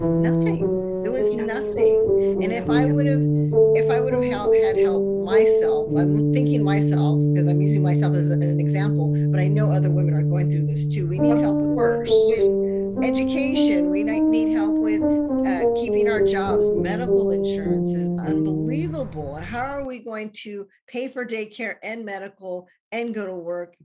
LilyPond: \new Staff \with { instrumentName = "tuba" } { \time 4/4 \tempo 4 = 102 e4 fis4 gis4 a8 g8 | fis8 d4. a4 b8 a8 | g4 a4 d2~ | d1~ |
d2. d'4 | ais8 a8 g4 c'4 d'4 | dis'4. d'8 c'8 ais8 gis8 g8 | gis8 f8 g4 f4 dis4 | }